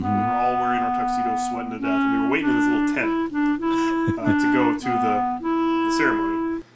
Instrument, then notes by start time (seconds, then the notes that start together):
clarinet
0.00 B3
1.79 C#4
2.38 D4
2.98 E4
3.29 D4
3.58 E4
4.20 D4
4.80 B3
5.40 E4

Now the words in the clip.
We were all wearing our tuxedos, sweating to death, and we were waiting in this little tent uh, to go to the the ceremony.